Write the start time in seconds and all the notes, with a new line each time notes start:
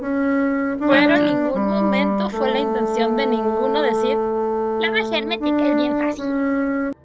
0.00 C#4
0.79 D4
1.54 G3
2.31 A3
5.38 D4
6.16 C#4